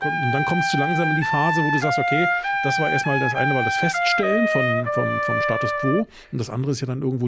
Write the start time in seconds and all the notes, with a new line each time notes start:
0.00 G5
1.21 A5
1.81 F5
2.43 G5
3.03 G#5
3.34 G5
3.93 F5
4.22 D#5
4.85 D5